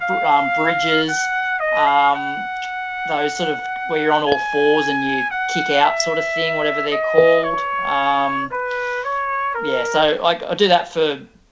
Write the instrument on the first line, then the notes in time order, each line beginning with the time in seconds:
trumpet
0.00 F5
1.07 F#5
1.60 D#5
1.86 F5
2.14 F#5
4.26 G#5
5.31 F#5
5.83 E5
6.91 D#5
7.43 C#5
8.51 B4
9.03 C#5
9.54 A#4